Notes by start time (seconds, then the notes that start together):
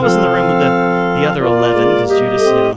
0.00 F3 C4 A4 F5
1.37 A#3 F4 D5
1.72 G#3
2.05 G3 G4 D#5
2.36 A3 C4